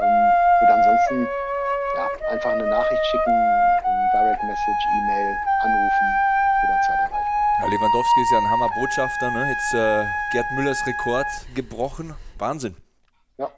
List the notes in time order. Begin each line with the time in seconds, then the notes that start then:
0.00 F5
1.07 C#5
2.20 D#5
3.26 F5
3.81 F#5
4.37 G#5
5.44 G5
7.11 G#5
7.63 A#5
8.70 G#5